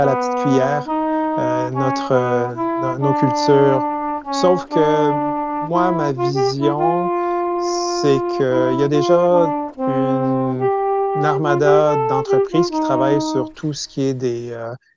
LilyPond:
\new Staff \with { instrumentName = "saxophone" } { \time 4/4 \tempo 4 = 142 b2 dis'2 | cis'4 b4 e'4 d'4~ | d'2 cis'4 d'4~ | d'4. e'4 f'8 g'8 e'8 |
f'1 | e'4 f'4 d'4 c'4~ | c'4 g'2 f'8 g'8 | a'4 g'8 f'8 dis'2 | }